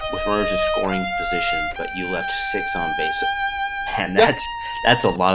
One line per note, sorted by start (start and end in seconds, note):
0.00 0.86 D#5
0.88 1.73 F5
1.75 4.31 G5
4.31 5.16 A#5